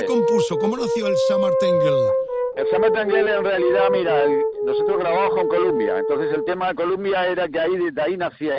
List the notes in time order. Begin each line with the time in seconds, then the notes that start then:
0.00 A#4
0.49 A4
0.76 A#4
1.01 C5
2.27 B4
2.55 A4
3.03 G4
3.26 A4
3.54 B4
4.03 A4
4.53 G#4
5.05 A4